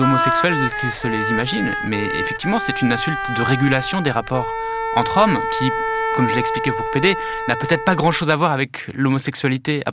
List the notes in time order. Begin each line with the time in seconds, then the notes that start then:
0.00 E4
0.47 A4
0.70 G#4
1.01 A4
1.45 G#4
1.90 A4
2.41 G4
4.32 A4